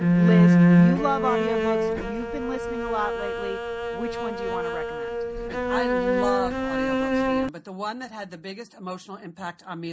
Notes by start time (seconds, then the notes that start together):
0.00 F3
0.96 A3
2.00 A#3
5.52 B3
6.50 C4